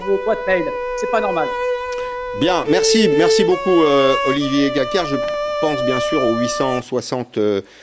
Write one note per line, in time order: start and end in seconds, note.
0.00 2.65 B4
2.65 3.51 A4
3.51 4.39 C#5
4.39 6.82 D5